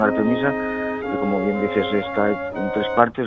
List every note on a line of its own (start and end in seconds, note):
0.00 1.01 C4
0.00 1.03 D#4
0.00 2.00 G#4
0.00 1.01 D#5
1.01 1.52 C#4
1.01 3.00 C#4
1.01 2.51 F5
1.52 2.02 C4
2.02 2.51 C#4
2.02 2.52 C#5
2.51 3.00 D#4
2.51 3.00 C5
2.51 3.00 F#5